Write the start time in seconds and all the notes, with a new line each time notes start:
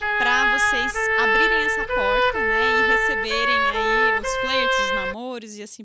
0.01 G#4
0.94 A4
1.89 B4
2.33 A4
3.29 C#5
3.73 A4
4.23 C5